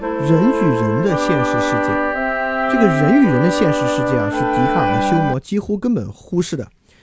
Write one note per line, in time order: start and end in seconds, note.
0.00 1.07 A3
0.00 1.07 E4
0.00 1.06 A4
0.00 1.07 C5
1.06 2.13 B3
1.06 2.14 D4
1.06 4.27 G4
1.06 2.14 D5
2.13 3.20 C4
2.13 3.21 C4
2.13 3.21 E5
3.21 4.28 B3
3.21 5.34 D4
3.21 4.31 D5
4.30 4.83 A3
4.30 5.34 B4
4.30 5.34 G5
4.84 5.34 G3